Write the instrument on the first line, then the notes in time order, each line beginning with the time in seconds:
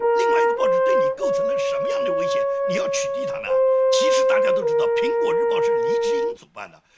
horn
0.00 A#4
0.57 C5
1.18 C#5
3.46 C5
4.61 A#4